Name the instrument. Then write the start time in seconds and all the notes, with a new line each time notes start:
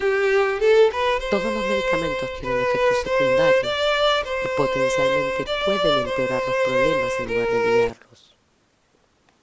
violin
0.00 G4
0.60 A4
0.92 B4
1.19 C5
2.43 B4
3.05 C5
3.63 D5
4.24 C5
5.46 D5
6.05 C5
7.28 A#4